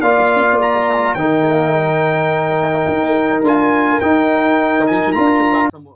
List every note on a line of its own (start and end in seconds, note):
0.00 1.15 A#3
0.00 1.17 F4
0.00 1.15 D5
0.00 0.57 F5
0.62 1.14 A#5
1.14 2.86 D#3
1.14 3.44 D#4
1.14 5.70 A#4
1.14 3.42 G5
2.87 3.41 D#4
3.41 3.98 D4
3.41 4.01 F4
3.41 4.00 G#5
4.00 5.16 D#4
4.00 5.14 D#4
4.00 4.86 G5
4.86 5.12 G#5
5.12 5.70 D4
5.12 5.70 F4
5.12 5.69 A#5